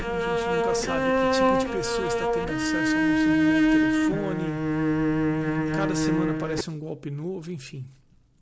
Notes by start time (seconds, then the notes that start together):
0.00 A#3
0.86 C4
1.66 A#3
2.47 D#4
4.11 D#3